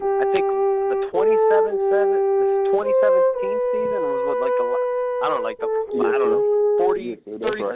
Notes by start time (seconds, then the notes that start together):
0.00 G4
1.13 A4
1.69 G4
2.82 C5
3.34 B4
5.59 A4
5.88 G#4